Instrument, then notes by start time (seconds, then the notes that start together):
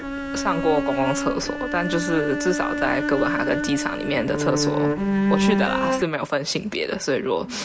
cello
0.00 C#4
1.45 D4
4.26 D3
4.97 G3
5.65 C4